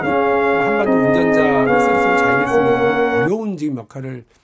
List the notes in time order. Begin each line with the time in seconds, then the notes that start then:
0.00 C#4 G#4 F5
0.85 C4 D#4 D#5
1.66 B3 C#4 F5
2.46 A#3 A#4 F#5